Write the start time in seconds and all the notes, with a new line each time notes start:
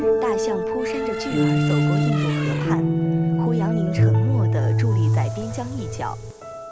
0.00 A3
1.30 D3
2.63 E3
3.96 A2